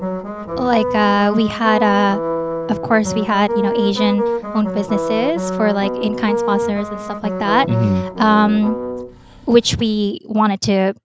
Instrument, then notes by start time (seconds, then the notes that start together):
bassoon
0.00 F#3
0.23 G#3
0.46 E3
0.69 B3
1.16 G#3
1.61 B3
2.08 E3
3.03 F#3
3.27 G#3
3.46 A#3
3.94 B3
4.16 A#3
4.42 G#3
4.63 F#3
4.87 E3
5.34 F#3
5.78 B2
6.25 A#3
6.74 G#3
7.22 F#3
7.43 E3
7.67 F#3
8.13 F#2
8.60 B2